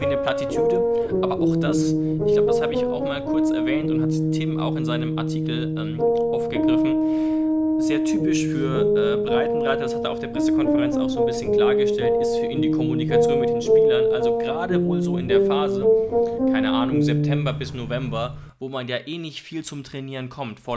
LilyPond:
\new Staff \with { instrumentName = "tuba" } { \time 4/4 \tempo 4 = 110 cis'4 ais4 fis8 e8 dis4 | gis8 ais8 b8 cis'8 dis'4 dis4~ | dis2. ais4 | dis'2. dis4 |
gis4 ais2 dis'8 d'8 | c'8 ais8 gis4 ais4 dis4 | ais4 a4 ais4 f4 | g4 a8 ais8 c'4 d4 | }